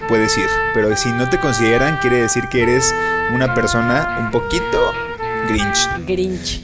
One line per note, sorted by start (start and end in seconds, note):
0.00 0.86 A4
0.88 2.59 G4
2.59 3.45 A4
3.45 4.31 F4
4.32 5.17 A#4
5.18 5.57 A4
5.57 5.98 G4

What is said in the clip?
puedes ir, pero si no te consideran, quiere decir que eres una persona un poquito grinch. Grinch.